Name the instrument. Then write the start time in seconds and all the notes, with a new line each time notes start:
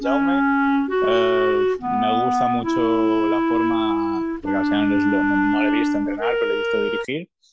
clarinet
0.00 C#4
0.87 F#4
1.78 B3
2.62 E4
4.43 D4
6.19 A#4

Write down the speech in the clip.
Jaume. Eh, me gusta mucho la forma, porque al final no, no, le he visto entrenar, pero le he visto dirigir.